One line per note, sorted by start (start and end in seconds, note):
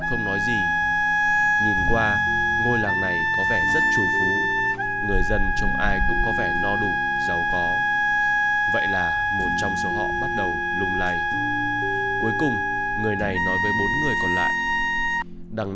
0.00 2.85 G#5
2.85 4.76 A5
4.76 13.33 G#5
13.33 15.22 A#5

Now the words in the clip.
không nói gì. Nhìn qua ngôi làng này có vẻ rất trù phú. Người dân trông ai cũng có vẻ no đủ, giàu có. Vậy là một trong số họ bắt đầu lung lay. Cuối cùng người này nói với bốn người còn lại. Đằng